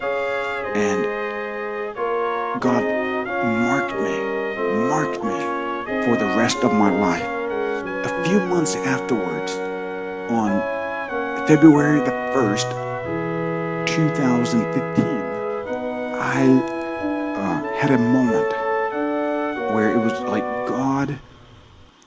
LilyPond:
<<
  \new Staff \with { instrumentName = "trumpet" } { \time 4/4 \tempo 4 = 92 f''4 dis''2 cis''4 | dis''4 f''4 dis''2 | cis''4 dis''4 f''4. fis''8 | gis''4 fis''2. |
gis''4 fis''4 dis''4. e''8~ | e''1 | fis''4 gis''2 a''4~ | a''4 fis''2 d''4 | }
  \new Staff \with { instrumentName = "horn" } { \time 4/4 cis''4 c''2 ais'4 | gis'8 fis'8 f'4 ais'4 f'4~ | f'4 dis'4 gis'4 ais'4 | b'4 ais'2. |
cis''2 b'2~ | b'1~ | b'2. a'4 | cis''4 d''4 cis''4 b'4 | }
  \new Staff \with { instrumentName = "trombone" } { \time 4/4 gis'2. f'4 | dis'4 cis'2 c'4 | cis'4 gis'8 fis'8 f'8 dis'8 cis'4~ | cis'1 |
e'4 cis'4 fis'2 | gis'1 | dis'4 e'2. | a'2 fis'2 | }
  \new Staff \with { instrumentName = "tuba" } { \time 4/4 cis'4 gis2 ais4 | c'4 cis'4 g4 a4 | ais4 c'4 cis'8 c'8 ais8 gis8 | fis8 f8 fis2. |
cis'4 ais4 b4 b,4 | e2. gis4 | b4 e'4 d'4 cis'4 | a4 d'4 ais4 b4 | }
>>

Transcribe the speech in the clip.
And God marked me, marked me for the rest of my life. A few months afterwards, on February the 1st, 2015, I uh, had a moment where it was like God